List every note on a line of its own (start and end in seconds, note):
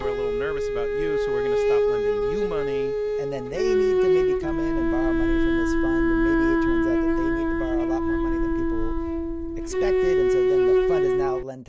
0.00 3.52 G#4
3.55 4.40 F#4
4.40 9.70 E4
9.70 11.43 F#4